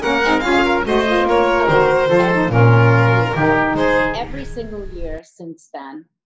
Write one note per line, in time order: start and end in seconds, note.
0.00 0.24 A#3
0.00 0.21 C#4
0.00 0.43 A#4
0.00 0.39 F#5
0.24 0.42 C4
0.24 0.42 D#4
0.39 0.84 C#4
0.39 0.83 F4
0.39 0.81 F5
0.45 0.64 G#4
0.64 0.85 A#4
0.84 1.25 A3
0.84 1.05 F#4
0.84 1.28 C5
0.84 1.28 D#5
1.05 1.67 F4
1.25 1.66 A#3
1.25 2.09 A#4
1.25 1.68 C#5
1.68 2.10 D#3
1.68 2.07 F#4
1.68 2.50 C5
2.07 2.49 F3
2.07 2.27 F4
2.07 2.50 A4
2.31 2.49 D#4
2.49 3.31 A#2
2.49 3.32 C#4
2.49 3.35 F4
2.49 3.74 A#4
3.35 3.73 D#3
3.35 4.19 D#4
3.35 3.76 G4
3.73 4.15 G#3
3.73 4.19 G#4
3.73 4.17 C5